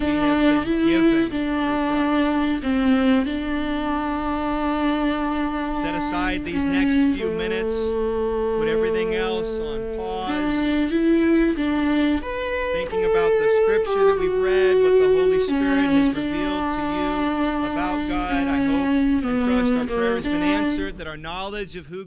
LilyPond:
\new Staff \with { instrumentName = "viola" } { \time 4/4 \tempo 4 = 92 d'4 e'4 d'2 | c'4 d'2.~ | d'2 cis'4 a4~ | a2.~ a8. d'16~ |
d'8. e'4 d'4 b'4 a'16~ | a'4~ a'16 g'8 fis'2 cis'16~ | cis'8. d'2.~ d'16 | cis'4. b4 ais8 d'4 | }